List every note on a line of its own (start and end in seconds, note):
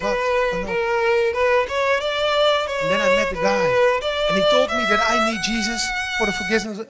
0.00 0.65 B4
0.67 1.33 A#4
1.33 1.66 B4
1.68 2.00 C#5
2.00 2.66 D5
2.66 3.33 C#5
3.34 4.01 B4
4.01 4.67 D5
4.68 5.32 E5
5.32 6.65 F#5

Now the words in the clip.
God or not. And then I met a guy and he told me that I need Jesus for the forgiveness,